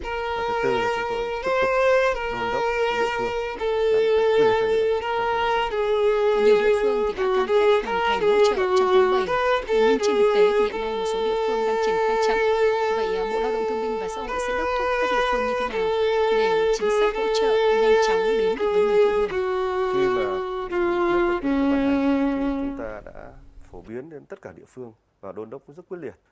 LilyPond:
\new Staff \with { instrumentName = "violin" } { \time 4/4 \tempo 4 = 84 ais'2 c''4 ais'4~ | ais'4 a'2 ais'4 | gis'2 fis'8 gis'8 ais'8 gis'8 | fis'4 b'8 a'8 gis'4 a'4~ |
a'1 | b'2 a'4. gis'8 | a'2 gis'4 fis'4~ | fis'4 f'4 cis'2 | }